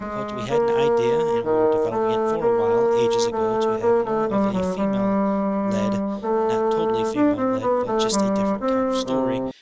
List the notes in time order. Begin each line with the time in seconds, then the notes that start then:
0.00 G#3
0.49 A#3
1.43 D#3
1.90 A3
2.40 A#3
3.31 A3
3.81 A#3
4.04 A3
4.29 G3
4.52 F#3
4.76 G3
6.21 A3
7.14 D4
7.36 C4
7.61 B3
7.86 A3
8.11 G3
8.60 C4
9.04 C3